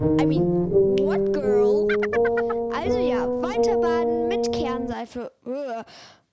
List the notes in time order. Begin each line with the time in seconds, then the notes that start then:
0.00 D#3
0.34 F3
0.72 G3
1.41 G#3
2.12 A#3
2.85 B3
3.53 A#3